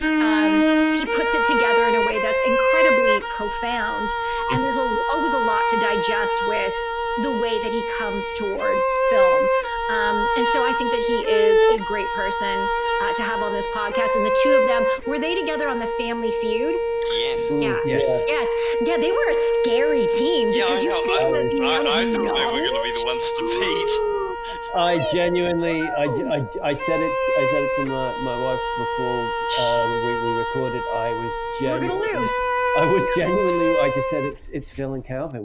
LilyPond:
\new Staff \with { instrumentName = "violin" } { \time 4/4 \tempo 4 = 56 dis'4 ais'4 c''4 ais'4~ | ais'1 | c''4 ais'4. a'8 ais'4~ | ais'4 c''4 ais'2~ |
ais'1~ | ais'1~ | ais'4 c''4 ais'2~ | ais'2 b'4 c''4 | }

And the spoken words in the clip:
Um, he puts it together in a way that's incredibly profound, and there's a, always a lot to digest with the way that he comes towards film. Um, and so I think that he is a great person uh, to have on this podcast. And the two of them were they together on the Family Feud? Yes. Yeah. Yes. Yes. Yeah, they were a scary team because yeah, you think I, the I, I thought knowledge? they were going to be the ones to beat. I genuinely, I, I, I, said it, I said it to my, my wife before uh, we, we recorded. I was genuinely, we're going to lose. I was genuinely, I just said it's it's Phil and Calvin.